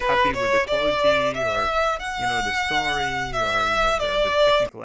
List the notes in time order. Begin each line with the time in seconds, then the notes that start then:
0.00 B4
0.33 C#5
0.67 D5
1.33 E5
1.99 F#5
3.32 E5
3.98 D5